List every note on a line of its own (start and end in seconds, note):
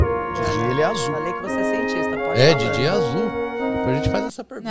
0.00 1.45 A#3
0.00 1.43 F4
0.00 1.44 A#4
0.00 1.45 C#5
1.44 2.17 C4
1.44 2.15 D#4
1.44 2.87 G#4
1.44 2.16 D#5
2.16 2.88 C#4
2.16 3.59 C#4
2.16 2.87 F5
2.87 3.58 A#3
2.87 4.30 A#4
2.87 4.29 F#5
3.58 4.30 C4
3.58 4.30 D#4